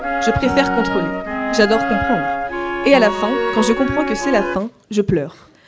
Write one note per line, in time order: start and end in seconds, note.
0.00 0.41 C#4
0.00 1.24 C#4
0.00 0.41 G#4
0.00 0.42 F5
0.41 1.24 F#3
0.41 1.24 A#4
0.41 0.84 F#5
0.86 1.65 D#5
1.24 1.66 G#3
1.24 1.66 C4
1.24 2.50 G#4
1.65 2.91 C#3
1.65 2.48 C#4
1.65 2.48 F5
2.48 2.90 F4
2.48 4.38 C#5
2.48 2.90 G#5
2.91 3.12 F#3
2.91 4.17 F#4
2.91 3.75 A#5
3.12 3.31 G#3
3.31 3.52 A#3
3.54 3.74 B3
3.75 4.16 C#4
3.75 4.56 G#5
4.16 4.56 C#3
4.16 4.56 F4
4.40 4.56 B4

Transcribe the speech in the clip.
Je préfère contrôler. J'adore comprendre. Et à la fin, quand je comprends que c'est la fin, je pleure.